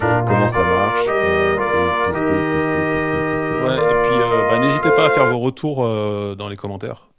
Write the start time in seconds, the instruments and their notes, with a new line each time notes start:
0.00 tuba A#2, trombone D4, horn F4, trumpet A#4
0.27 trombone D#4, trumpet C5
0.51 tuba A#3, trombone F4, horn A#4, trumpet D5
1.06 tuba G3, trombone G4, trumpet D#5
1.57 tuba A#3, trombone F4, trumpet D5
2.12 tuba D#3, trombone G4, trumpet D#5
3.75 tuba A#3, trombone F4, trumpet D5
4.29 trumpet D#5
4.82 tuba A3, horn C5, trumpet F5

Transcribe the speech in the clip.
comment ça marche euh, et tester, tester, tester, tester. Ouais, et puis bah, n'hésitez pas à faire vos retours dans les commentaires.